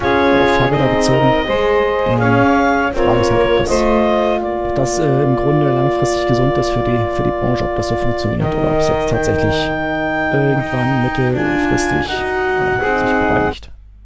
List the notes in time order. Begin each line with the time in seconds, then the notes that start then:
0.00 C#4 F4 G#4 C#5
0.71 C4 D#4 D#5
1.09 A#4
1.44 G#3 G#4 C5
2.18 C#4 C#5 F5
2.93 C4 F4 A#4 C#5
3.30 A#3
3.64 A3 F4 C5 D#5
4.40 A#3 A#4 D5
8.39 D#3 D#4 D#5
9.12 G5
10.59 D#4
11.32 D4 F4 G#5
12.07 D#4 F#4 F#5
12.79 C4 D#4 G#4